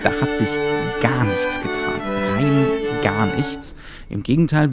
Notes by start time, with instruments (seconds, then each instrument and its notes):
0.00 viola D4, cello D4, violin A4 F#5
0.43 cello D3
0.83 cello D4
1.00 cello C#4
1.20 cello B3, violin B4 G5
1.61 cello A3, violin F#4 F#5
1.99 cello G3, violin B4 E5
2.40 cello A3, viola C#4, violin A4
2.80 cello D3, viola D4, violin F#5
3.24 viola C#4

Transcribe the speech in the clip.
da hat sich gar nichts getan. Rein gar nichts. Im Gegenteil,